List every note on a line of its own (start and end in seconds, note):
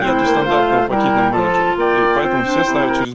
0.00 0.25 C4
0.00 0.44 E4
0.00 0.90 C5
0.00 0.44 G5
0.25 0.47 A#3
0.44 0.89 A3
0.44 0.88 F4
0.44 0.88 F5
0.89 1.33 G3
0.89 1.31 E4
0.89 1.31 A#4
0.89 1.32 G5
1.31 1.76 F3
1.31 2.41 F4
1.31 1.75 A4
1.31 1.76 A5
1.76 2.19 A#3
1.76 2.22 D5
1.76 3.05 G5
2.22 2.65 C4
2.22 2.87 C5
2.43 2.63 D4
2.63 3.05 C3
2.63 3.05 E4
2.87 3.05 A#4